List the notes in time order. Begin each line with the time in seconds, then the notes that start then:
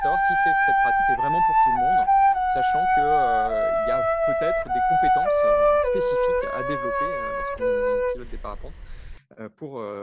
0.00 G5
1.17 A5
1.75 F#5
2.06 G5
2.33 F#5
3.48 E5
4.67 F#5
5.25 D5
5.83 B4
6.41 C#5
7.59 B4